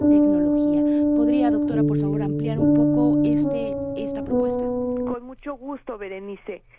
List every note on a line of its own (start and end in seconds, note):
0.00 1.70 D4
1.70 2.56 D3
2.58 3.42 D4
3.42 4.28 C#4
4.30 5.14 B3